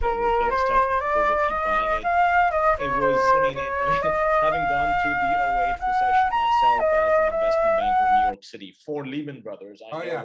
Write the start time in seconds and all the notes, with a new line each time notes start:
0.01 A#4
0.50 C5
1.00 D5
1.49 D#5
2.03 F5
2.51 D#5
2.78 C#5
3.00 C5
3.54 C#5
4.02 D#5
4.51 F5
5.79 F#5
6.30 A#5
6.79 D#5
7.30 E5
7.80 F#5